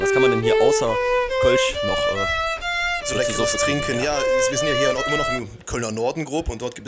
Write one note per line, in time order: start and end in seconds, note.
0.00 0.42 G4
0.42 0.85 A4
0.88 1.29 B4
1.29 1.72 C5
1.74 2.15 D5
2.15 2.58 E5
2.61 3.01 F5
3.01 4.09 D5
4.13 4.51 C5
4.51 4.95 D5
4.96 5.39 E5